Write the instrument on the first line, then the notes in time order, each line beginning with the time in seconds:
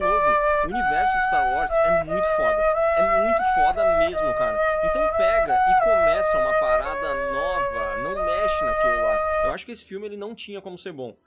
flute
0.00 D5
0.70 F#5
1.69 E5
2.07 D#5
2.74 E5
3.38 F#5
3.75 E5
4.12 D#5
5.11 E5
5.47 F#5
5.80 E5
6.13 D#5
6.84 C#5
8.15 D#5